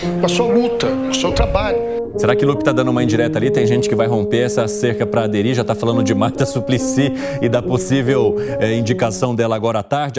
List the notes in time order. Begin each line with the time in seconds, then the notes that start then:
0.01 F3
0.44 A#3
0.83 C4
1.28 C#4
1.67 A#3
2.13 G#3
2.54 D#4
2.96 D#3
3.38 G#3
5.90 C4
6.35 C#4
6.78 C4
7.19 C#4
7.64 F#3
8.04 G#3
8.46 C#4
8.88 F#3